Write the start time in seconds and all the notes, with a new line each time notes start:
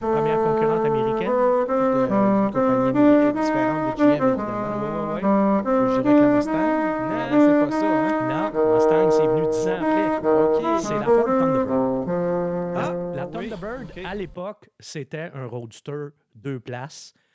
0.01 A3
1.24 B3
1.67 C4
2.08 G3
2.53 C4
2.93 D4
3.34 D#4
3.97 D4
4.18 C4
4.36 G#3
5.21 G3
5.64 C4
6.03 D4
6.44 D#4
7.30 D4
7.69 D#4
8.52 D#3
9.79 D#4
10.21 D#3
10.61 E4
10.83 G#3
11.04 A#3
11.24 C4
11.66 C3
12.05 F3